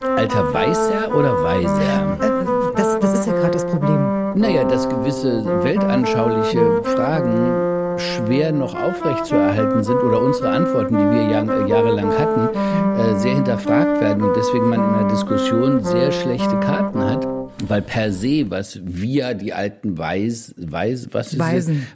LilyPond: \new Staff \with { instrumentName = "bassoon" } { \time 4/4 \tempo 4 = 110 c'8 b8 a4 b4 g4 | c'8 b8 a8 g8 f4 g4 | c2 f8 g8 a4 | ais8 c'8 f2. |
f'8 e'8 d'8 c'8 b4 c'4 | d'4 c'8 ais8 a4 g4~ | g4 d'4 b4 g4 | c'4 f4 g4 c4 | }